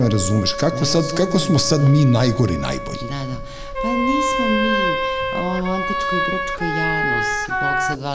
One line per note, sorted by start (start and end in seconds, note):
0.00 3.74 C#5
3.74 5.62 C5
5.64 6.58 C#5
6.58 7.48 G#4
7.48 7.95 F#4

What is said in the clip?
me razumeš, kako, Ne sad, kako smo sad mi najgori najbolji? Da, da. Pa nismo mi o, u antičkoj Grčkoj Janus, bog sa dva